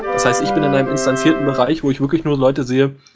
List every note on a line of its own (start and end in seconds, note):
0.00 0.42 B3
0.00 1.64 G4
0.00 0.42 D5
0.00 0.85 F5
0.42 0.83 G3
0.42 0.84 B4
0.84 1.67 C4
0.84 1.66 C5
0.84 1.67 E5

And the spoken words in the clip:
Das heißt, ich bin in einem instanzierten Bereich, wo ich wirklich nur Leute sehe,